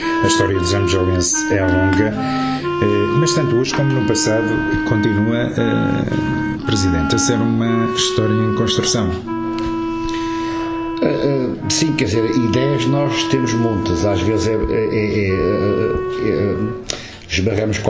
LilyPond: \new Staff \with { instrumentName = "clarinet" } { \time 4/4 \tempo 4 = 114 e'4 f'4. dis'8 d'4 | c'4 f'2 dis'4~ | dis'2~ dis'8 cis'4 dis'8~ | dis'8 cis'2 fis'4.~ |
fis'4. e'2~ e'8~ | e'2 dis'4 e'4~ | e'1~ | e'4 fis'2. | }